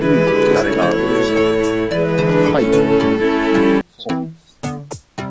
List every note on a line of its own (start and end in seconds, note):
0.00 0.31 E3
0.00 0.64 G#3
0.00 2.24 E4
0.00 0.62 B4
0.31 0.63 D3
0.62 0.95 C#3
0.62 1.93 A3
0.62 1.90 C#5
0.95 1.27 B2
1.28 1.89 A2
1.89 2.53 E3
1.89 2.56 G#3
1.89 2.55 B4
2.24 2.56 D4
2.55 3.20 A2
2.55 3.20 A3
2.55 3.20 C#4
2.55 3.81 A4
3.20 3.51 A3
3.20 3.81 C#4
3.20 3.81 E4
3.51 3.81 G3